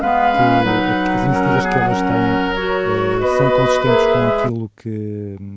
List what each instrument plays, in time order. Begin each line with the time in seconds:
0.00 bassoon G#3, clarinet B3, oboe B4, flute F5
0.33 clarinet C#4
0.63 bassoon F#3, clarinet D#4, flute F#5
1.29 clarinet C#4, oboe A#4
1.62 clarinet B3, oboe G#4
1.89 clarinet C#4, oboe A#4
2.55 clarinet F#4, flute C#5
3.19 bassoon B3, oboe B4, flute D#5
3.84 bassoon A#3, clarinet G#4, flute E5
4.20 bassoon G#3